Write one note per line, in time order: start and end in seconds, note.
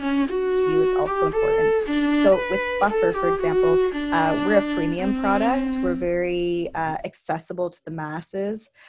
0.00 0.26 C#4
0.29 1.06 F#4
1.06 1.32 G4
1.32 1.84 A4
1.86 2.31 D4
2.31 2.83 B4
2.90 3.14 A4
3.14 3.39 G4
3.39 3.91 F#4
3.92 4.96 D4
4.99 6.03 C4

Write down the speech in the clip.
to you is also important. So, with Buffer, for example, uh, we're a freemium product. We're very uh, accessible to the masses.